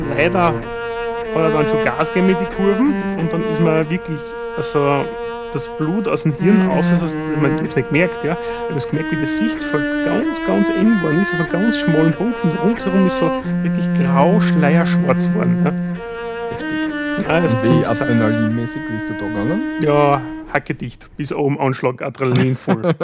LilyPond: \new Staff \with { instrumentName = "cello" } { \time 4/4 \tempo 4 = 94 ais,4 ais4 a4 ais4 | a8 g8 a4 ais2~ | ais2 fis8 f8 dis4 | ais2 dis'4 d'4 |
e'4 f'4 d'4 ais4 | c'4 f2.~ | f4 ais4 dis'8 d'8 c'4 | d'4 dis'2. | }